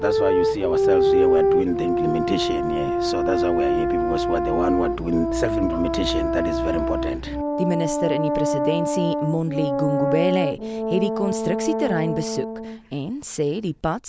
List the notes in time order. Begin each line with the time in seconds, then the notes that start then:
0.00 A4
0.59 G4
1.65 F4
5.01 E4
7.24 D4
9.43 C#4
10.58 A3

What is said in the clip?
That's why you see ourselves here. We are doing the implementation here, so that's why we are happy because we are the one who are doing self-implementation. That is very important. Die minister in die presidentskap, Mondli Gungubele, het die konstruksieterrein besoek en sê die pad